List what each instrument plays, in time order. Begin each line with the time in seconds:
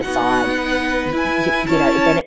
0.00 cello B3, viola D#4, violin F#4 F#5
0.56 violin B4
1.11 viola E4, cello E4, violin G#5
1.66 cello C#4, violin C#5 A5